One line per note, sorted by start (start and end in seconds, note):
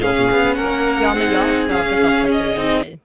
0.00 0.29 C#4
0.00 1.15 C#4
0.00 0.57 G#4
0.00 0.54 F5
0.30 0.58 B3
0.54 1.13 A#3
0.54 1.13 A#4
0.54 1.67 F#5
1.13 1.69 C4
1.13 1.68 D#4
1.13 2.83 G#4
1.68 2.53 C#4
1.68 2.56 C#4
1.68 2.27 F5
2.31 2.83 D#5
2.56 2.83 C4
2.56 2.83 D#4